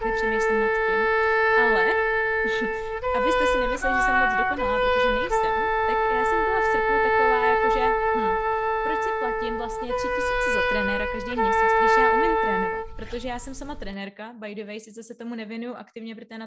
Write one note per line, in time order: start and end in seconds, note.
0.00 3.01 A4
3.01 3.77 B4
3.80 4.56 F#4
4.57 5.30 B4
5.30 9.85 A4
9.89 11.36 B4
11.36 12.88 A4